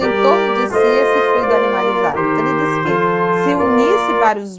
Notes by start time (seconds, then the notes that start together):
0.00 G3 G4 A#4 D5
0.71 A3 F4 C5 D#5
1.42 A#3 D5
1.76 A#4
2.14 D#3 G4 C5
2.85 F3 F4 A4
3.57 A#3 A#4 D5